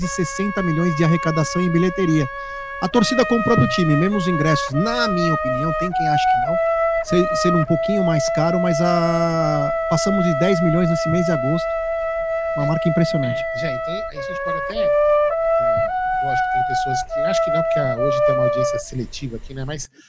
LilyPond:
\new Staff \with { instrumentName = "flute" } { \time 4/4 \tempo 4 = 102 cis''1~ | cis''4 dis''2 cis''4 | dis''2 fis''4 e''4 | dis''4 e''2.~ |
e''1~ | e''1 | cis''4 d''4 e''4 fis''4~ | fis''4 e''4. d''4. | }